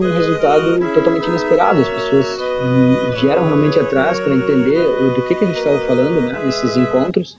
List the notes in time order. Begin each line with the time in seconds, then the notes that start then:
0.00 G#3 G#4 B4 D#5
0.39 F#4 A#4
0.77 C#4 E4 G#4 E5
1.18 B3 D#4
1.57 A#3 F#4 C#5
2.37 B3 B4 D#5
3.13 E3 G#4 C#5
3.93 F#3 F#4 A#4
4.73 B3 B4 D#5
5.54 A#3
6.32 G#3 G#4 E5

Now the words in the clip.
um resultado totalmente inesperado. As pessoas vieram realmente atrás para entender o, do que, que a gente estava falando, né, nesses encontros